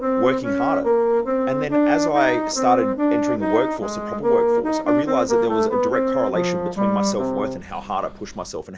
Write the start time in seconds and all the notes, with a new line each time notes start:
0.00 C4
0.42 C#4
0.83 A#3
1.24 C4
1.70 D4
2.12 D#4
2.54 C4
2.97 D4
3.39 D#4
3.80 G#3
4.22 A#3
4.63 D#4
4.85 D4
5.05 C4
5.28 A#3
5.48 A3
5.69 B3
5.90 C4
6.32 F3
6.75 G3
7.16 C3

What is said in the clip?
working harder. And then as I started entering the workforce, the proper workforce, I realized that there was a direct correlation between my self worth and how hard I pushed myself and